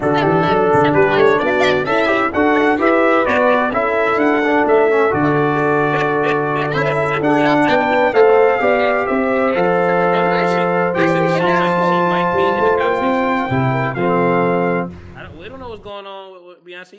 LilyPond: <<
  \new Staff \with { instrumentName = "trumpet" } { \time 4/4 \tempo 4 = 129 a'2 b'8 cis''8 d''4 | e''4 fis''4 e''4 d''4 | e''4 fis''4 e''4 d''4~ | d''2~ d''8 e''4 fis''8~ |
fis''8 g''4 f''2 e''8~ | e''8 f''2. g''8~ | g''8 a''2. g''8~ | g''2 f''2 | }
  \new Staff \with { instrumentName = "horn" } { \time 4/4 fis'8 g'8 a'4 g'4 fis'4 | e'4 a'4 b'2 | a'1~ | a'1~ |
a'8 b'4 c''4 d''4 c''8~ | c''1~ | c''1~ | c''4. ais'8 a'2 | }
  \new Staff \with { instrumentName = "trombone" } { \time 4/4 d'1 | a'8 g'8 fis'4 g'4 fis'4 | e'4. d'4 cis'8 fis'4~ | fis'2~ fis'8 e'4 d'8~ |
d'4. a'4 g'4.~ | g'8 a'2. g'8~ | g'8 f'2.~ f'8~ | f'4 e'4 c'2 | }
  \new Staff \with { instrumentName = "tuba" } { \time 4/4 d8 e8 fis8 d8 g8 a8 b4 | cis'4 d'4 e'4 b4 | cis'4 d'4 a4 d4~ | d2~ d8 cis'4 d'8~ |
d'8 b4 a4 b4 c'8~ | c'8 f2. e8~ | e8 f2 g8 a8 ais8 | c'4 c4 f2 | }
>>